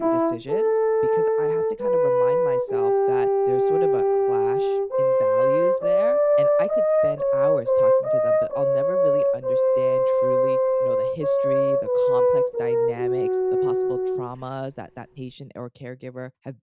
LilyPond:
\new Staff \with { instrumentName = "horn" } { \time 4/4 \tempo 4 = 134 e'4 a'2. | b'2 g'2~ | g'2. c''4~ | c''4 d''2 dis''4 |
cis''4 c''4 dis''4 cis''4~ | cis''4 c''2.~ | c''4 cis''4. b'4. | ais'4 fis'2. | }